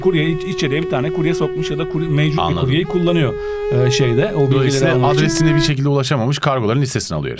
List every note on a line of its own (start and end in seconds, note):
0.00 2.84 F#4
2.84 4.74 G#4
4.77 5.23 F#4
5.23 5.71 E4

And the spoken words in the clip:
Kurye iç- içeriye bir tane kurye sokmuş ya da kurye, mevcut Anladım. bir kuryeyi kullanıyor e, şeyde. O bilgileri almak için. adresine bir şekilde ulaşamamış kargoların listesini alıyor.